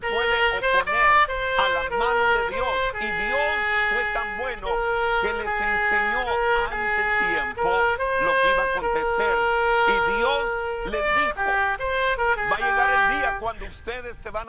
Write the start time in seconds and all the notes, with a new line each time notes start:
0.02 A#4
0.61 C5
0.85 D5
1.27 C5
1.90 A#4
2.51 C5
2.93 G#4
4.65 A#4
5.44 G#4
6.26 A#4
6.70 G#4
7.56 A#4
7.98 C5
8.81 A#4
10.91 D5
11.36 G4
11.79 C5
12.17 A#4
12.36 G#4
12.60 G4